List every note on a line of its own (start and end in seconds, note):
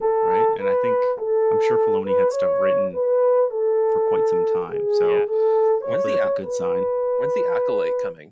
0.01 0.59 A4
0.59 1.17 B4
1.18 2.05 A4
2.05 2.31 B4
2.31 2.89 C#5
2.93 3.50 B4
3.50 4.67 A4
4.69 5.27 G#4
5.27 5.81 A4
5.81 6.39 C#5
6.42 8.17 B4